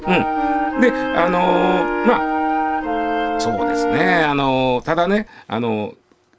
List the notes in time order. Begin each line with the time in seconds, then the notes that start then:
0.00 D#4 A#4 G5
0.35 D4
0.71 C4 C5 G#5
1.41 D4 F4 A#4
2.13 D#4 G5
2.82 A3 C5 F5
3.55 A#3 D4 A#4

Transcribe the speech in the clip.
うん、であのーまあそうですね。あのーただねあのー